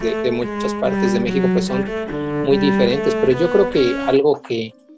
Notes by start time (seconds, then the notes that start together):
0.00 A3
0.42 G#3
0.84 G3
1.26 F#3
1.68 G3
1.86 A3
2.11 D3
2.49 G3
2.90 A3
3.32 B3
3.75 C#4